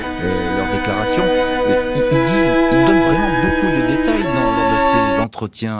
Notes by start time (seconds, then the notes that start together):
0.00 B3 D#4 B4 F#5
2.09 E4 G#5
3.15 D#4
4.19 C#4 C#5 A5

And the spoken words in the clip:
euh, leur déclaration. Euh, ils, ils, disent, ils donnent vraiment beaucoup de détails dans, lors de ces entretiens